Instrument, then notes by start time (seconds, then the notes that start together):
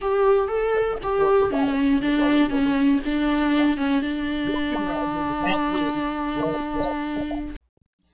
viola
0.01 G4
0.48 A4
1.02 G4
1.50 C#4
2.01 D4
2.49 C#4
3.05 D4
3.77 C#4
4.02 D4